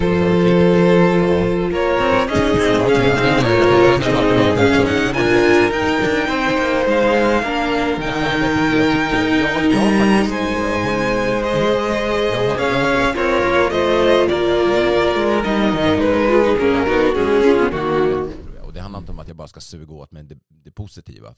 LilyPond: <<
  \new Staff \with { instrumentName = "violin" } { \time 4/4 \tempo 4 = 105 c''2. cis''4 | dis''4 f''4 cis''4 dis''4 | f''8 fis''8 gis''4 g''2 | f''2 g''2~ |
g''4 ais''4 gis''2 | dis''2 f''4 cis''4 | dis''4 d''2 dis''4 | b'4 ais'4 gis'4 fis'4 | }
  \new Staff \with { instrumentName = "violin" } { \time 4/4 a'2. ais'4 | gis'2 ais'4 gis'4~ | gis'4 ais'2 c''4~ | c''4 ais'2.~ |
ais'2 c''2~ | c''2 cis''4 f'4 | c''4 ais'2.~ | ais'8 gis'4 fis'4 f'8 fis'4 | }
  \new Staff \with { instrumentName = "viola" } { \time 4/4 f'1 | dis'4 cis'8 dis'8 f'4 dis'4 | cis'8 dis'8 f'4 dis'2~ | dis'4 d'4 dis'2~ |
dis'1 | gis'2. ais'4 | f'2. dis'4~ | dis'8 f'16 dis'16 cis'8 dis'8 gis8 cis'16 b16 ais4 | }
  \new Staff \with { instrumentName = "cello" } { \time 4/4 f2. ais8 c'8 | cis'8 c'8 cis'8 c'8 ais4 c'4 | cis'4 d'4 dis'8 d'8 c'8 ais8 | gis4 ais4 dis2 |
dis'4 g4 gis2~ | gis2 cis'4 c'8 ais8 | a4 ais4. gis8 g8 dis8 | gis4 ais8 b8 cis'4 dis4 | }
>>